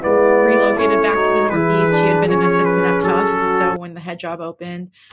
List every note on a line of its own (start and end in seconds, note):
0.00 0.75 G#3
0.00 0.75 B3
0.00 1.12 E4
0.00 0.78 D5
0.75 1.50 A3
0.75 1.14 C#4
0.75 1.49 C#5
1.14 1.52 D#4
1.14 1.51 F#4
1.49 2.25 E3
1.49 1.90 E4
1.49 3.38 G#4
1.49 2.24 B4
1.90 2.28 D4
2.25 3.00 F3
2.25 3.76 C#4
2.25 2.64 C#5
2.64 3.02 B4
3.03 3.76 F#3
3.03 3.76 A4
3.38 3.76 F#4